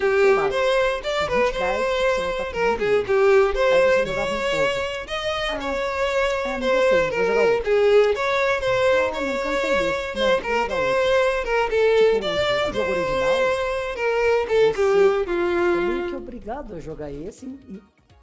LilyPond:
\new Staff \with { instrumentName = "violin" } { \time 4/4 \tempo 4 = 118 g'4 c''4 d''8 b'8 c''4~ | c''4 ais'8 gis'8 g'4 c''4 | cis''2 dis''4 cis''4~ | cis''4 c''4 ais'4 gis'4 |
cis''4 c''4 cis''2 | c''8 ais'8 c''4. ais'8 a'4 | d''4 c''2~ c''8 ais'8~ | ais'8 a'8 g'4 f'2 | }